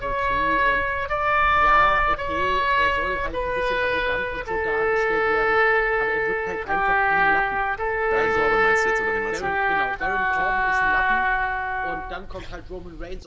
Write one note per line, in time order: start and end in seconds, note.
0.00 1.09 C#5
1.09 2.17 D5
2.17 3.28 C#5
3.32 4.43 B4
4.46 6.66 A4
6.66 7.77 G4
7.78 9.40 A4
9.40 9.96 G4
9.99 12.22 F#4